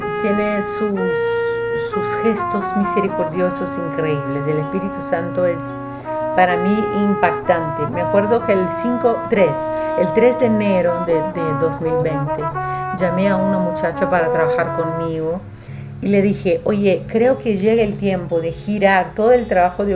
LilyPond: \new Staff \with { instrumentName = "trombone" } { \time 4/4 \tempo 4 = 127 gis'2 ais'2 | gis'4 f'8 fis'8 f'8 dis'8 cis'4~ | cis'1~ | cis'8. dis'4 gis'2 e'16~ |
e'8. dis'4 e'2 dis'16~ | dis'2. e'8 dis'8 | cis'4 b8 cis'8 dis'16 e'16 fis'4 e'8 | dis'4. cis'8 b4 e'4 | }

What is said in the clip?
tiene sus, sus gestos misericordiosos increíbles. El Espíritu Santo es para mí impactante. Me acuerdo que el 5, 3, el 3 de enero de, de 2020, llamé a una muchacha para trabajar conmigo y le dije, oye, creo que llega el tiempo de girar todo el trabajo de